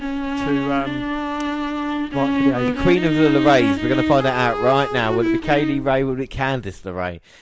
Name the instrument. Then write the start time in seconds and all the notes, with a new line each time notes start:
viola
0.00 C#4
0.85 D4
2.11 C#4
2.53 B3
2.75 C#4
2.96 D#4
3.57 C#4
3.76 D#4
4.19 G#4
5.05 F#4
5.21 E4
5.43 D#4